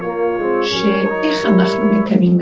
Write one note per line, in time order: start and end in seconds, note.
0.00 0.37 A#3
0.00 0.39 A#3
0.00 0.70 F4
0.00 2.07 C#5
0.37 0.72 G#3
0.37 0.69 C4
0.69 1.41 F#3
0.69 1.03 C#4
0.69 2.08 A#4
1.08 1.42 D#4
1.41 2.09 G3
1.41 2.09 E4